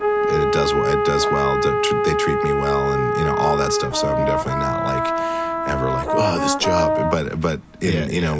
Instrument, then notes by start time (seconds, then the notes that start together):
trombone
0.00 G#4
3.91 D#4
4.46 E4
6.06 D#4
6.34 C#4
6.63 D#4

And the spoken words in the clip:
it does it does well. They treat me well, and you know all that stuff. So I'm definitely not like ever like oh this job. But but in, Yeah, you know yeah.